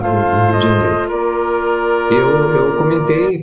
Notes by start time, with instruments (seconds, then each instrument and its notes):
0.00 bassoon A3, clarinet F4, oboe C5, flute F5
0.52 flute D#5
1.08 bassoon A#3, oboe A#4, flute D5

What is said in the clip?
do, do Rio de Janeiro eu, eu comentei